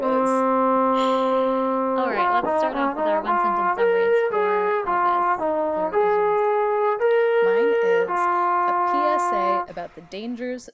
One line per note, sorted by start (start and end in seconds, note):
0.00 2.14 C4
2.16 2.43 F4
2.45 2.72 D#4
2.72 2.95 C#4
2.95 3.22 D#4
3.26 3.76 F4
3.76 4.30 A#4
4.31 4.84 G#4
4.86 5.38 F4
5.38 5.92 D#4
5.92 6.99 G#4
6.99 8.06 A#4
8.07 9.68 F4